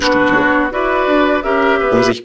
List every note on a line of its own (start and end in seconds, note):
0.00 0.72 B3
0.00 0.70 D4
0.00 0.72 F#4
0.00 0.31 B4
0.31 0.67 C#5
0.70 1.06 E4
0.70 1.42 F#4
0.70 1.44 B4
0.70 1.42 D5
1.06 1.42 D4
1.42 1.80 C#4
1.42 2.12 G4
1.42 1.79 A#4
1.42 2.12 E5
1.79 2.12 B3
1.79 2.12 B4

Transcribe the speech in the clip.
Studium. Um sich